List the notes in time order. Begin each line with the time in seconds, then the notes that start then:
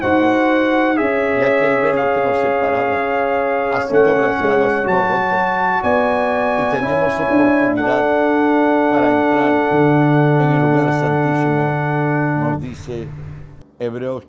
0.00 D#4 F#4 C5 F#5
0.96 C#4 G#4 C#5 E5
1.96 F5
3.87 A3 C#4 F#5
4.40 G#3
4.84 F#3 F#4 A5
5.82 B3 D5 G#5
6.79 C#4 E4 C#5
7.30 D4
7.75 D4 A4 F#5
9.70 D3